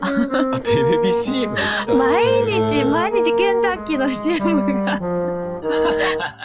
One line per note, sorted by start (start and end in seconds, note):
0.00 0.28 C#4
0.28 0.59 C4
0.64 1.24 A#3
1.24 1.85 G#3
1.85 2.48 A#3
2.49 3.10 A3
3.10 3.72 A#3
3.73 4.36 G#3
4.38 4.99 G3
4.99 5.61 F3
5.61 6.22 D#3